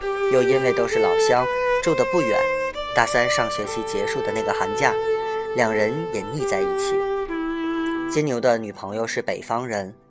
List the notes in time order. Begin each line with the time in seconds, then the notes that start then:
0.01 G4
0.90 A4
1.36 B4
1.82 C5
2.74 D5
3.66 A4
6.37 G4
7.29 E4